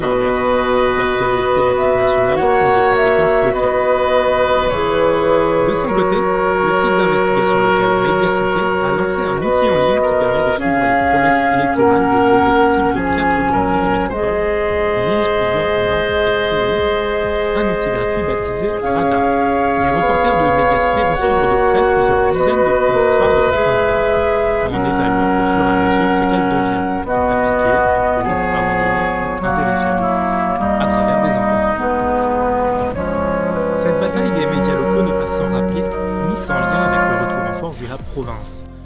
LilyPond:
<<
  \new Staff \with { instrumentName = "flute" } { \time 4/4 \tempo 4 = 51 dis''4. e''8 fis''8 e''8 dis''4 | cis''1 | dis''4 f''4 fis''4 gis''4 | dis''1 |
f''2 fis''4 dis''4 | e''4 fis''2 dis''4 | cis''2 dis''4 b'4 | cis''8 b'8 ais'2 cis''4 | }
  \new Staff \with { instrumentName = "oboe" } { \time 4/4 b'2 cis''4 b'4~ | b'4 ais'2. | b'8 ais'8 gis'4 ais'4 gis'8 ais'8 | c''1 |
cis''2. b'4~ | b'4 ais'2 fis'4 | gis'4 fis'8 e'8 dis'2 | cis'2~ cis'8 dis'8 f'4 | }
  \new Staff \with { instrumentName = "clarinet" } { \time 4/4 fis'1 | gis'4 fis'2.~ | fis'4 cis'2. | gis'1~ |
gis'2 fis'2 | gis'4 cis'2 b4~ | b4 ais2 b4 | gis4 fis2 gis4 | }
  \new Staff \with { instrumentName = "bassoon" } { \time 4/4 b,4 b4 ais4 b4 | e4 fis2. | b4 cis'4 ais4 f8 fis8 | gis1 |
cis'4 b4 ais4 b8 ais8 | gis4 fis2 b4 | f4 fis4 g4 gis4 | f4 fis2 f4 | }
>>